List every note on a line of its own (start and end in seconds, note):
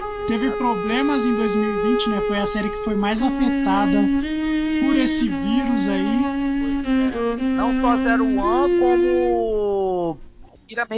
0.00 3.16 G#4
3.19 4.22 C#4
4.22 5.27 D#4
5.28 6.84 C#4
6.84 7.10 C4
7.13 7.38 A#3
7.38 8.43 C4
8.43 9.48 F4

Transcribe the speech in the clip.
Exato. Teve problemas em 2020, né? Foi a série que foi mais afetada por esse vírus aí. Pois é. Não só Zero One, como Kira Major.